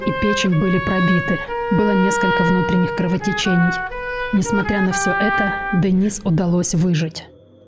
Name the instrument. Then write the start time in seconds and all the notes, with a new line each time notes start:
oboe
0.00 C5
0.51 C#5
1.48 A#4
3.19 G#4
3.43 F#4
3.90 B4
4.44 A#4
4.63 G#4
4.89 G4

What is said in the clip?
и печень были пробиты, было несколько внутренних кровотечений. Несмотря на все это, Денис удалось выжить.